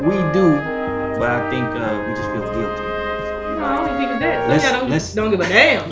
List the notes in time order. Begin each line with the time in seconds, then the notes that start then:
0.00 F3 G#3 G#4 D5
0.32 A#3
0.59 D#3 C4 D#5
1.21 D#4 G4
1.80 G#3 G#4 C5
2.39 G#4 C5 D#5
3.56 C#5 F5
3.63 C#4
4.20 A#3 A#4 G5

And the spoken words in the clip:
we do, but I think uh we just feel guilty, you know. So we no, I like don't think it's that. Some y'all don't, let's- don't give a damn.